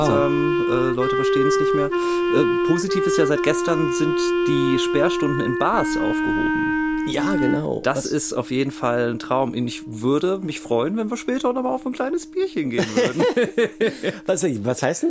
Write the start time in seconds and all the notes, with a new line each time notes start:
0.03 F4
0.98 G4
1.89 F4
2.86 G4
3.32 F4
5.72 D#4
7.14 D4
7.60 D#4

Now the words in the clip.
langsam, äh, Leute verstehen es nicht mehr. Äh, positiv ist ja, seit gestern sind die Sperrstunden in Bars aufgehoben. Ja, genau. Das Was- ist auf jeden Fall ein Traum. Ich würde mich freuen, wenn wir später noch mal auf ein kleines Bierchen gehen würden. was, was heißt denn?